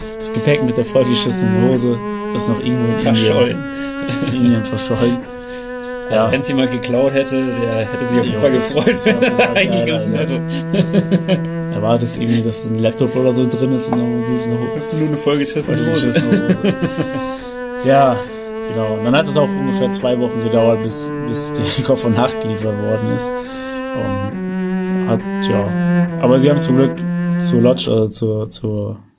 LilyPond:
\new Staff \with { instrumentName = "cello" } { \time 4/4 \tempo 4 = 69 a4 gis8 fis8 gis4 a8 b8 | cis'4 c'4 b2 | c'4 b8 a8 b4 e4~ | e2 a2~ |
a2 d'4 c'4 | b4 a4 g4 a4 | d4 a4 b4 c'4 | fis4 g8 f8 e4 f4 | }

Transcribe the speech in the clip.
das Gepäck mit der vollgeschissenen Hose ist noch irgendwo in verschollen. Indien, in Indien verschollen. Also ja. wenn es jemand geklaut hätte, der hätte sich auf jeden Fall gefreut, wenn er eingegriffen hätte. Er war das irgendwie, dass ein Laptop oder so drin ist und dann siehst du eine Hose. Nur eine vollgeschissene Hose. Hose. ja, genau. Und dann hat es auch ungefähr zwei Wochen gedauert, bis, bis der Koffer nachgeliefert worden ist. Um, hat, ja. Aber sie haben zum Glück zur Lodge, also zur, zur